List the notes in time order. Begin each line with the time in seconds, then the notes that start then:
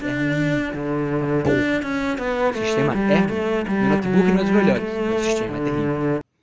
0.00 D4
0.73 D3
1.46 D4
1.82 C#4
2.18 B3
2.53 A3
2.94 G3
3.29 A3
3.67 G3
4.03 F#3
4.39 G3
4.77 A3
5.48 D3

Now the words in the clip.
É ruim pra porra. O sistema é ruim. Meu notebook não é dos melhores, mas o sistema é terrível.